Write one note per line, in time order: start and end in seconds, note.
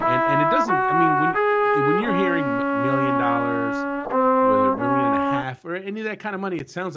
0.00 0.68 E4
0.68 1.34 F#4
1.34 2.02 G#4
2.05 4.09 C#4
4.11 4.77 C4
4.77 5.45 C#4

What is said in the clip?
And and it doesn't. I mean, when when you're hearing million dollars, whether a million and a half or any of that kind of money, it sounds